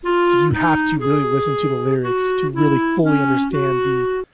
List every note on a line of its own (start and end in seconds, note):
0.03 0.52 F4
0.52 0.98 D#4
0.98 1.98 G#4
2.01 2.51 F#4
2.52 3.02 E4
3.02 3.50 C#4
3.50 4.24 F#4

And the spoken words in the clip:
so you have to really listen to the lyrics to really fully understand the